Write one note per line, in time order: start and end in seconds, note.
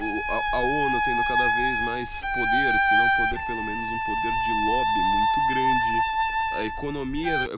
0.00 2.22 G#5
2.22 3.33 G5
3.35 7.23 A5
7.23 7.46 G5